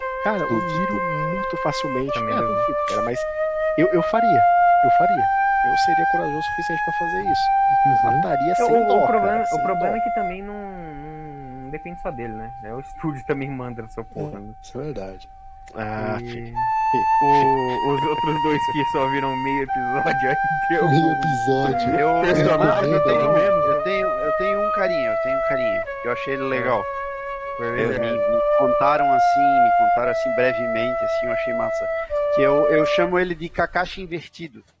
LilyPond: \new Staff \with { instrumentName = "flute" } { \time 4/4 \tempo 4 = 58 c''2 d''4 dis''4 | f''4 g''4 gis''4 g''4 | f''2 g''2~ | g''1 |
a''4 ais''2 g''4~ | g''4 f''8 dis''8 d''4 dis''4 | e''4 cis''2 d''4 | f''4 e''2 d''4 | }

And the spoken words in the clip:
cara, o Duvido. Mirio muito facilmente. Também é, duvido, cara, mas eu, eu faria. Eu faria. Eu seria corajoso o suficiente pra fazer isso. Uhum. Mataria É, sem o, dó, o problema, cara, o sem problema dó. é que também não, não, depende só dele, né? É o estúdio também manda nessa porra, né? Isso é verdade. Ah, E o- os outros dois que só viram meio episódio aí deu. Meio episódio. Eu, Personagem, eu, pelo tenho, menos, eu, né? tenho, eu tenho um carinha, eu tenho um carinha, que eu achei ele legal. Foi- É, me, me contaram assim, me contaram assim brevemente, assim, eu achei massa. Que eu, eu chamo ele de Kakashi invertido,